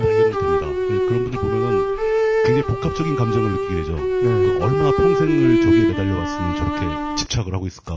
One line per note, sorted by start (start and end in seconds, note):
0.00 0.32 A4
0.32 0.63 G4
0.63 1.29 F#4
1.34 1.98 G4
1.98 2.62 A4
2.62 3.94 G4
3.97 4.61 F#4
4.61 5.26 G4
5.26 5.92 E4
5.92 7.24 D4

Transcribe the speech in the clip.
발견됩니다. 네, 그런 분들 보면은 굉장히 복합적인 감정을 느끼게 되죠. 네. 그 얼마나 평생을 저기에 매달려 왔으면 저렇게 집착을 하고 있을까.